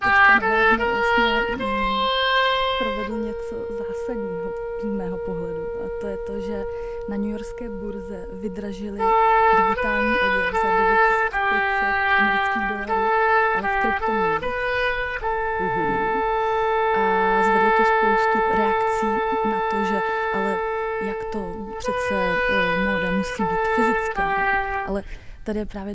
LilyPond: \new Staff \with { instrumentName = "oboe" } { \time 4/4 \tempo 4 = 77 g'8 a'8 ais'4 c''2 | ais'1~ | ais'2.~ ais'8 a'8~ | a'8 b'4 a'4 g'4.~ |
g'8 a'4 g'8 a'8 b'4 a'8~ | a'1~ | a'1 | b'2 a'4 g'4 | }